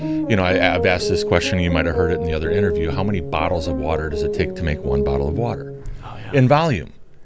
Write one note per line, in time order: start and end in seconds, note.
0.00 0.22 D#4
0.22 0.47 C#4
0.49 0.74 C4
0.74 0.98 A#3
0.98 1.43 G#3
1.43 1.67 C#4
1.68 1.92 C4
1.93 2.41 A#3
2.43 2.88 G#3
2.88 3.37 C#3
3.39 3.63 C#4
3.64 3.88 C4
3.88 4.10 A#3
4.10 4.34 G#3
4.36 4.83 F#3
4.83 5.30 G#3
5.30 5.79 C#3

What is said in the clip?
you know, I, I've asked this question. You might have heard it in the other interview. How many bottles of water does it take to make one bottle of water Oh yeah. in volume?